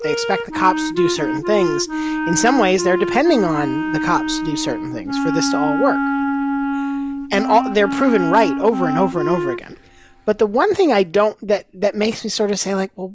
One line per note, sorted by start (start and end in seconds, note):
0.00 0.45 A#4
0.49 0.93 D#4
0.93 1.16 F4
1.16 1.38 D#4
1.41 1.85 F4
1.85 2.74 D#4
2.74 3.20 F4
3.21 5.02 D#4
5.02 7.29 C#4
7.29 7.75 C4
7.78 8.68 C#4
8.68 9.12 C4
9.12 9.58 F4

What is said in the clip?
They expect the cops to do certain things. In some ways, they're depending on the cops to do certain things for this to all work. And all, they're proven right over and over and over again. But the one thing I don't that that makes me sort of say like, well,